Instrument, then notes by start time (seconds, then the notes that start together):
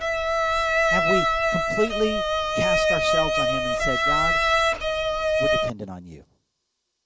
violin
0.00 E5
1.89 D#5
3.79 E5
4.81 D#5